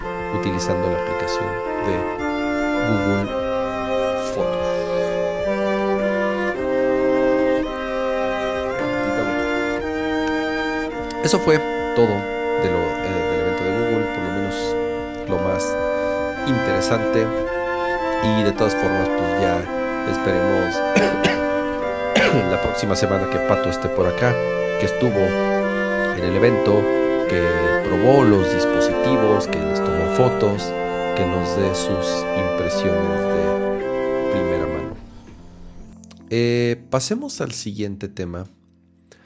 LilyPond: <<
  \new Staff \with { instrumentName = "violin" } { \time 4/4 \tempo 4 = 55 c''2 f''4 dis''4 | d''2 c''4 dis''4 | f''4 g''4 f''2~ | f''2 g''2 |
a''4 g''8 f''8 g''2 | f''4 e''4 d''2 | c''2 d''4 e''4 | f''4 d''2 c''4 | }
  \new Staff \with { instrumentName = "horn" } { \time 4/4 a'2~ a'8 b'8 c''4~ | c''4 b'4 g'4 c''4~ | c''8 ais'2.~ ais'8~ | ais'2 d''4 c''4~ |
c''4 b'4 c''4 d''4~ | d''4 c''2 b'4 | g'4 a'8 g'8 f'4 g'4 | a'2 g'2 | }
  \new Staff \with { instrumentName = "cello" } { \time 4/4 f'2. g'4 | gis'4 g'8 f'8 dis'4 g'4 | f'4 dis'4 d'2~ | d'2. e'4 |
f'8 e'8 f'4 e'4 d'4 | g'2 a'4 g'8 f'8 | e'4 f'8 dis'8 d'8 c'8 ais4 | c'2 b4 e'4 | }
  \new Staff \with { instrumentName = "bassoon" } { \time 4/4 f4 f'8 dis'8 d'4 c'4 | f4 g4 c4 c'4 | d'4 dis'4 ais2~ | ais2 b4 c'4 |
f'8 e'8 d'4 c'4 b4~ | b4 c'4 f4 g4 | c4 f4 ais8 a8 g4 | f2 g4 c4 | }
>>